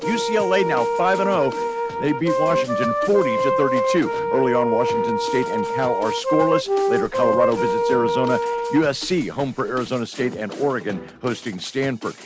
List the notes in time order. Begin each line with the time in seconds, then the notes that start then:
0.00 A#4
2.23 C5
2.65 D5
3.12 C5
4.03 A#4
6.23 C5
6.62 G4
7.12 C5
7.53 A#4